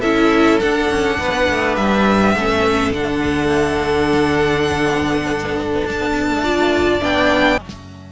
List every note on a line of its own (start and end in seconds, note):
0.00 0.61 C#4
0.00 0.61 E4
0.00 1.17 A4
0.00 0.59 E5
0.60 2.35 D4
0.60 0.89 D4
0.60 1.75 F#5
0.89 1.18 C#4
1.19 1.48 B3
1.19 2.35 B4
1.49 1.77 A3
1.75 2.35 G3
1.75 2.92 E5
2.35 2.90 A3
2.35 2.94 C#4
2.35 6.42 A4
2.90 5.82 D3
2.90 6.43 D4
2.90 5.84 F#5
5.84 7.00 D4
5.84 7.03 A5
6.42 7.00 F4
6.42 7.58 D5
7.00 7.58 B3
7.00 7.58 D4
7.00 7.58 G5